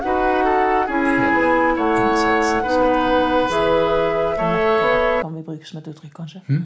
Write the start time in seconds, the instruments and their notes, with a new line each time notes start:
0.00 bassoon D#4, clarinet F#4, oboe B4, flute F#5
0.44 oboe A4
0.86 bassoon C#4, clarinet E4, oboe G#4, flute G#5
1.32 bassoon B3
1.76 bassoon A3, oboe C#5, flute F#5
2.62 bassoon B3, clarinet D#4, oboe B4
3.49 bassoon E3, clarinet G#4, flute E5
4.36 bassoon A3, clarinet A4, oboe C#5
4.80 bassoon B3